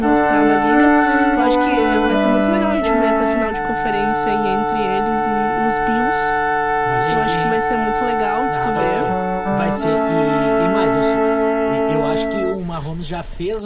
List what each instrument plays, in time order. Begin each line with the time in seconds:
0.00 bassoon D3, clarinet D4, oboe A4, flute F#5
0.70 bassoon D4
1.04 bassoon C#4
1.38 bassoon B3, oboe B4
1.75 bassoon A3
2.09 bassoon G3, flute E5
2.79 bassoon A3, clarinet C#4, oboe A4
3.48 bassoon D3, clarinet D4, flute F#5
8.74 bassoon E3
9.06 bassoon F#3
9.44 bassoon G3
9.76 bassoon A3, clarinet C#4, flute E5